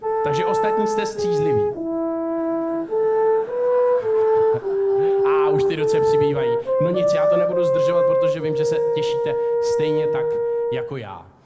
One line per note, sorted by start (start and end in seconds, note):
0.01 1.15 A4
1.15 1.73 G#4
1.75 2.88 E4
2.88 3.46 A4
3.47 4.01 B4
4.01 4.59 A4
4.62 5.76 G4
5.76 6.33 A4
6.33 6.62 A#4
6.65 6.93 C5
6.93 7.51 D5
7.51 8.38 C5
8.38 10.94 A#4